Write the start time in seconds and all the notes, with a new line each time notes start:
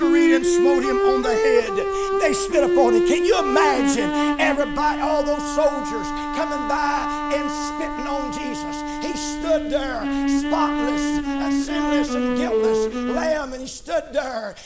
0.00 E4
0.40 F4
0.82 G4
1.22 A4
1.67 G4
2.50 F4
3.33 G4
3.75 C#4
3.97 D4
4.37 C#4
4.58 D4
10.00 C#4
10.42 D4
11.23 C#4
11.69 D4
12.08 B3
12.49 A3
12.91 B3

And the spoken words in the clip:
a reed and smote him on the head. They spit upon him. Can you imagine everybody, all those soldiers coming by and spitting on Jesus? He stood there spotless and sinless and guiltless lamb, and he stood there